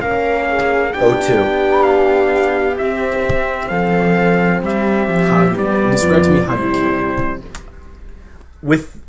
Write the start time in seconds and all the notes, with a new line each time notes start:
0.00 A#3 C#4 A#4 F5
0.48 G#4
0.91 B3 D4 G4 G5
1.82 F5
2.77 C4 E5
3.68 F3 A4 F5
4.62 G3 G4 E5
5.07 F3
5.54 G3 B3 D5
6.00 F2 F4
6.47 C3 G3 E4 C5